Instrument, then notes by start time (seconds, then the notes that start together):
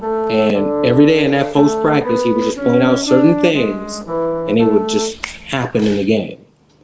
bassoon
0.00 A3
0.51 D3
1.54 A3
2.02 B3
2.55 C#4
3.05 D4
3.53 G#3
4.06 E3
4.58 A3